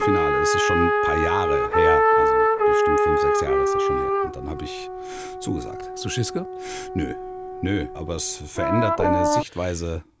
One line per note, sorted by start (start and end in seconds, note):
0.00 1.71 G#4
1.71 2.57 A4
2.59 3.45 G#4
3.46 4.29 G4
4.29 8.56 F#4
8.56 8.98 E4
9.01 9.43 D4